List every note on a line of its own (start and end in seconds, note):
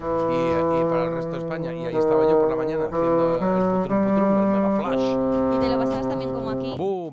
0.00 1.91 E3
1.91 2.88 D#3
2.90 3.39 E3
3.39 3.88 F#3
3.88 4.83 G3
4.83 6.76 C3